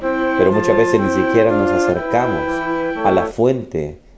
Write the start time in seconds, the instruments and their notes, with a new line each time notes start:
0.00 bassoon C4, viola E4, saxophone C5, clarinet G5
0.48 bassoon F3, viola F4, clarinet A5
0.97 bassoon C4, viola E4, clarinet G5
1.46 bassoon D4, viola F4, clarinet F5
1.93 bassoon E4, viola E4, saxophone B4, clarinet G5
2.46 bassoon E3
2.93 bassoon A3, saxophone C#5